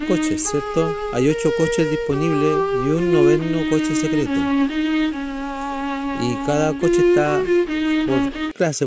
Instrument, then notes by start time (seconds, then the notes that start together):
viola
0.00 D#4
0.44 G#4
1.29 A#4
2.12 G4
2.97 F4
3.41 D#4
4.25 C#4
4.69 D#4
5.12 C#4
6.80 F4
7.26 F#4
7.45 F4
7.67 D#4
8.08 C#4
8.34 D#4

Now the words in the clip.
coches, ¿cierto? Hay ocho coches disponibles y un noveno coche secreto. Y cada coche está por clase,